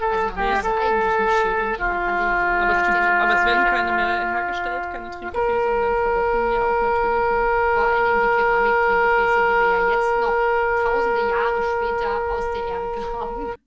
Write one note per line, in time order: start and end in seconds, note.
0.00 0.29 A4
0.35 0.62 G4
0.62 1.78 A4
1.78 5.31 F4
5.33 13.56 A#4